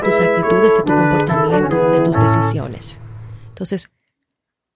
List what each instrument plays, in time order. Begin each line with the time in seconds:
0.00 tuba G#3, trombone E4, horn B4, trumpet E5
0.42 tuba A3, horn A4, trumpet C#5
0.83 tuba D3, trombone D4, horn F#4, trumpet B4
1.09 horn G#4
1.27 tuba C#3, trombone E4, trumpet A4, horn A4
1.49 tuba D3, trombone D4, trumpet F#4
1.62 trombone C#4
1.68 tuba E3, trombone B3, horn E4, trumpet G#4
2.13 tuba A2, trombone C#4, trumpet A4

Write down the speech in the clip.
tus actitudes, de tu comportamiento, de tus decisiones. Entonces,